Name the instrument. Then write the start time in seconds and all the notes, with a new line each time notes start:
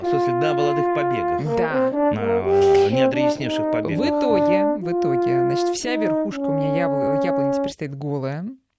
horn
0.02 F4
1.44 A#3
1.71 C4
1.92 D4
2.18 A#3
2.42 G4
2.90 C4
3.12 D4
3.38 D#4
3.89 D4
4.81 F4
5.83 D#4
6.30 C#4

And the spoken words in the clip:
А, в смысле, на молодых побегах. Да. На неодревесневших побегах. В итоге, в итоге, значит, вся верхушка у меня ябл... яблони теперь стоит голая.